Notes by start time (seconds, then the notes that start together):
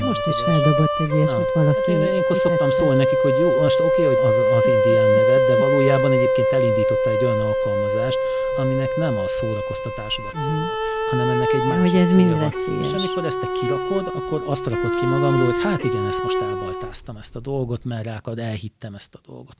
0.00 D5
1.10 C5
10.33 A4
12.52 F#4
14.70 F4
15.81 F#4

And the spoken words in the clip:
Most is feldobott egy ilyesmit Na, valaki. Hát én ilyenkor szoktam szólni nekik, hogy jó, most oké, okay, hogy az indián nevet, de valójában egyébként elindította egy olyan alkalmazást, aminek nem a szórakoztatásod a mhm. célja, uh-huh. hanem ennek egy másik ja, hogy ez mind veszélyes. És amikor ezt te kirakod, akkor azt rakod ki magamról, hogy hát igen, ezt most elbaltáztam ezt a dolgot, mert rákad, elhittem ezt a dolgot.